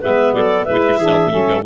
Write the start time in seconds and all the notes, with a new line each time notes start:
0.00 G#3 B3 B4 E5
0.33 F#3 A4 D5
0.64 G#3 E4 B4 E5
0.97 E3 D4 G#4
1.30 F#3 C#4 A4